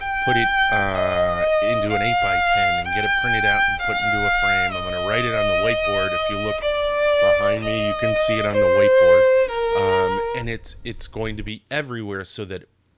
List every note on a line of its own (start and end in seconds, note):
0.00 0.94 G5
0.94 1.89 D#5
1.89 2.84 F5
2.84 3.79 G5
3.79 4.70 F5
4.70 6.61 D#5
6.61 7.57 D5
7.61 8.53 D#5
8.53 9.48 C5
9.48 10.43 A#4